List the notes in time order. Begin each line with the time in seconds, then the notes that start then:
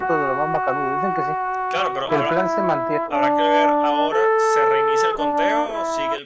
0.00 F#4
2.08 E4
3.10 D4
4.11 A4
5.17 D4
5.69 E4